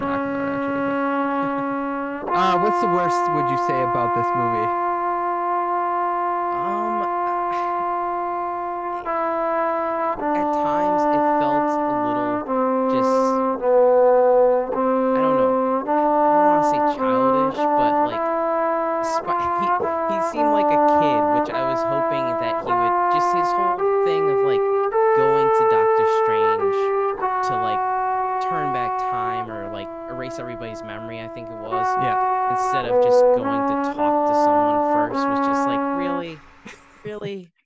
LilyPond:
\new Staff \with { instrumentName = "trombone" } { \time 4/4 \tempo 4 = 53 cis'2 f'2~ | f'1 | e'4 d'2 c'4 | b4 c'4 d'4 c'8 d'8 |
e'4 f'8 e'8 d'4 e'4 | f'4 g'4 a'4. g'8 | fis'2 e'2 | fis'4 b8 cis'8 d'4 cis'4 | }